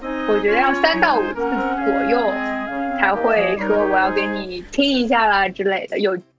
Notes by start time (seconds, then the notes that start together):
0.00 C4 D#4 D#5 G#5
0.45 C#4 F4 C#5
0.88 F#3 D#4
1.10 G#3 C5
1.34 A#3 C#4 A#4 F#5
1.55 C4
1.75 C#4 G#4 F5
2.23 G#3 C4 D#5
2.66 C#3 C#4 F5
2.87 C4
3.10 D#3 A#3 G4 D#5
3.34 F3 G#4
3.56 G3 D#4 A#4 C#5
3.77 D#3 G4
3.99 G#3 G#4 C5